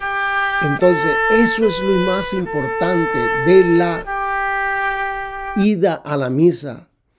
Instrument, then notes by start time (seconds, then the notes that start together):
oboe
0.00 G4
0.80 A4
1.61 B4
2.45 A4
4.05 G4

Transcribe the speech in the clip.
Entonces, eso es lo más importante de la ida a la misa.